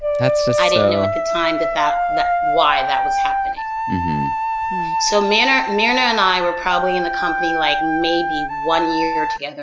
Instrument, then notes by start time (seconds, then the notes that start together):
flute
0.00 D5
0.88 E5
1.75 F5
2.65 G5
3.55 A5
6.68 G5
8.48 A5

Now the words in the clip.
That's just I didn't know at the time that, that that why that was happening. hmm So Myrna, Myrna and I were probably in the company like maybe one year together,